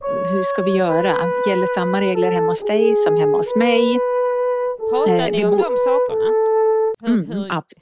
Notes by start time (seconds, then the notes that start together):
0.01 C#5
0.88 B4
2.14 A4
2.60 G#4
3.46 B4
4.79 A4
5.23 G#4
5.65 B4
6.08 A4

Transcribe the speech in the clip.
hur ska vi göra? Gäller samma regler hemma hos dig som hemma hos mig? Pratar Eh, ni om de sakerna? Hur, Mm, hur, ab-